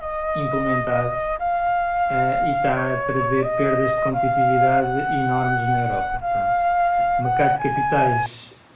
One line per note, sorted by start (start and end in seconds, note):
0.00 1.38 D#5
1.39 2.76 F5
2.76 3.41 C#5
3.41 4.10 D#5
4.12 4.81 F5
4.81 6.19 F#5
6.20 7.22 F5
7.22 7.56 F#5
7.58 8.26 G#5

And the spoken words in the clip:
implementado uh, e está a trazer perdas de competitividade enormes na Europa. Pronto. O mercado de capitais